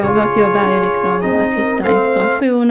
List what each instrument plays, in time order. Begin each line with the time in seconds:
0.00 tuba C#3, trombone F4, horn G#4, trumpet C#5
0.62 tuba C#4
1.21 tuba C4, trombone D#4, trumpet D#5
1.55 horn A#4
1.81 tuba A3, trombone C4, horn C5, trumpet F5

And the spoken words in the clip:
av vårt jobb är ju liksom att hitta inspiration